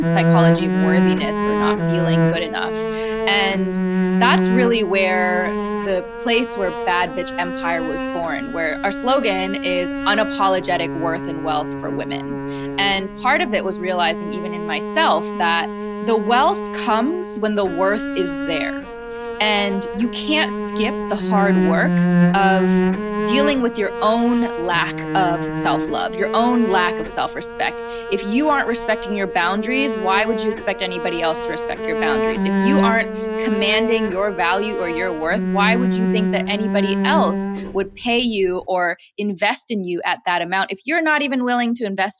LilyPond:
\new Staff \with { instrumentName = "cello" } { \time 4/4 \tempo 4 = 51 e8 fis8 gis8 e8 a4 fis4 | gis4 ais4 c'4 cis'4~ | cis'4 cis2 gis4~ | gis2. cis'4 |
ais4 gis4 fis8 f8 fis8 gis8 | ais4 dis4 a4 ais4~ | ais4 a4 ais4 a8 g8 | a4 ais4 fis4 g4 | }